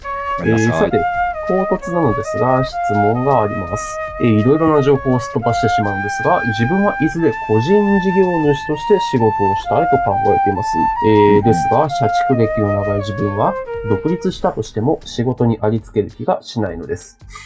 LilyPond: \new Staff \with { instrumentName = "flute" } { \time 4/4 \tempo 4 = 134 cis''4 gis''4 f''4 dis''4 | cis''4 dis''4 f''4 dis''4~ | dis''2. cis''4 | f''4 g''2. |
a''2.~ a''8 ais''8~ | ais''8 a''4 f''4 g''4 a''8~ | a''8 ais''4 g''4 f''4 dis''8~ | dis''4 cis''4 c''8 ais'4. | }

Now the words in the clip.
ごめんなえーさい。さて、唐突なのですが、質問があります。えーいろいろな情報をすっ飛ばしてしまうんですが、自分はいずれ個人事業主として仕事をしたいと考えています。えーうんですが、社畜歴の長い自分は、独立したとしても仕事にありつける気がしないのです。